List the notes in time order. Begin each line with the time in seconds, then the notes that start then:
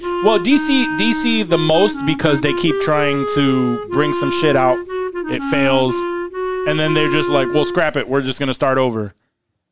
0.00 F4
0.47 D#4
1.47 F4
1.70 D#4
1.93 C#4
2.18 D#4
2.43 F4
2.65 G4
2.91 G#4
3.88 F4
4.85 F#4
5.12 F4
5.23 D#4
5.35 C#4
5.84 F4
6.29 F#4
6.84 F4